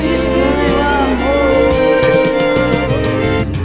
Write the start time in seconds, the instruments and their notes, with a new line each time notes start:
0.00 cello A3, viola C4, violin F4 C5
0.57 cello A#3, viola A#3, violin D5
0.87 viola C4, violin D#5
1.16 cello A#2, viola D4, violin A#4 F5
1.74 cello D#4, viola D#4, violin G5
2.31 cello A#3, viola D4, violin F5
2.88 cello C4, viola D#4, violin D#5
3.16 violin A4 F5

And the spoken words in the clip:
estranho amor.